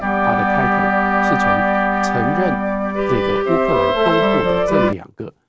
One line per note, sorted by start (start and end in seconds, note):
0.00 3.45 G3
0.00 2.94 B3
0.00 2.94 G4
0.00 3.44 D5
2.94 3.92 G4
2.94 3.44 B4
3.45 3.69 C4
3.45 4.66 C5
3.45 4.43 E5
3.70 3.93 B3
3.93 4.18 A3
3.93 4.69 A4
4.19 4.41 G3
4.41 4.66 F3
4.41 4.93 D5
4.66 4.93 G3
4.66 4.78 G4
4.66 4.90 B4
4.78 4.90 F4